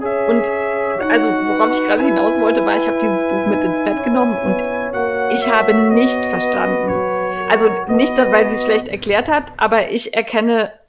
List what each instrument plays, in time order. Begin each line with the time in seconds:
0.00 tuba C#4, trombone G#4, horn C#5, trumpet E5
0.97 tuba D#4, trombone F#4, trumpet F#5
1.46 horn B4
1.97 tuba E4, trombone E4, trumpet G#5
3.46 tuba D#4
3.92 tuba C#4, horn C#5
4.43 tuba B3
4.92 tuba A#3, trombone F#4, trumpet F#5
5.41 trumpet E5
5.90 tuba B3, trumpet D#5
6.37 horn B4
6.87 tuba F#3, trumpet C#5
7.37 horn A#4
7.87 tuba B3, horn B4, trumpet D#5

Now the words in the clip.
Und also, worauf ich gerade hinaus wollte, war, ich habe dieses Buch mit ins Bett genommen und ich habe nicht verstanden. Also nicht, weil sie es schlecht erklärt hat, aber ich erkenne